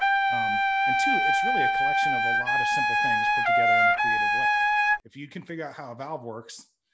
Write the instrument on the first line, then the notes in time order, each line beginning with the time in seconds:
trumpet
0.00 G5
2.45 G#5
3.45 F5
3.97 G#5